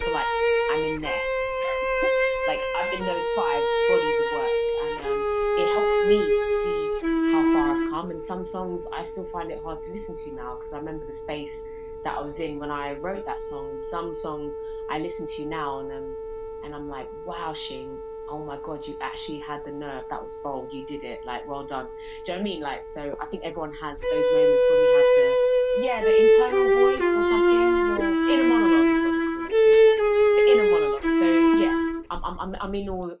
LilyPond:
\new Staff \with { instrumentName = "violin" } { \time 4/4 \tempo 4 = 60 ais'4 c''2 ais'4~ | ais'4 gis'2 e'4 | a'1~ | a'1~ |
a'1~ | a'1 | b'2 a'8 g'8 f'4 | e'4. a'8 gis'4 e'4 | }